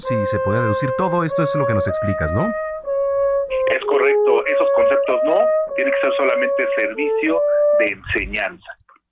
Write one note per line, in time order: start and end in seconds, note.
0.03 1.28 C5
1.28 1.87 C#5
1.87 2.82 D#5
2.84 3.47 C#5
3.48 3.80 C5
3.81 4.42 G#4
4.42 5.04 C#5
5.04 5.67 D#5
5.68 6.94 C#5
6.94 7.26 A4
7.26 7.89 D5